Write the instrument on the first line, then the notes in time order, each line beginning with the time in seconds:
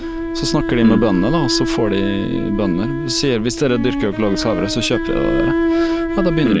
viola
0.00 E4
3.68 C#4
4.11 D#4
4.91 E4